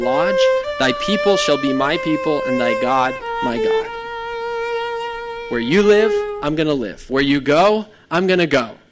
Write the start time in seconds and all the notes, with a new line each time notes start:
0.00 C5
0.63 D5
1.91 C5
3.20 A#4
3.55 A4
3.84 A#4
5.80 G#4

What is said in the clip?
lodge. Thy people shall be my people, and thy God my God. Where you live, I'm going to live. Where you go, I'm going to go.